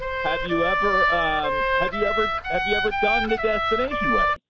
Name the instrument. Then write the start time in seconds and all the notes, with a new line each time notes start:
oboe
0.00 C5
0.48 D5
1.43 C5
1.91 E5
2.43 F#5
2.90 G5
3.28 F#5
3.37 E5
3.90 D5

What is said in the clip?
Have you ever um, have you ever have you ever done the destination wedding?